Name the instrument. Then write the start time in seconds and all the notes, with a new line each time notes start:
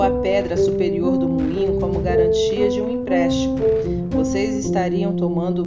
tuba
0.00 B3
0.54 G3
1.02 C4
1.55 G3
2.07 A3
2.56 B3
3.08 C4
3.59 A3
3.84 F3
4.11 C4
4.64 F3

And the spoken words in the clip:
a pedra superior do moinho como garantia de um empréstimo. Vocês estariam tomando o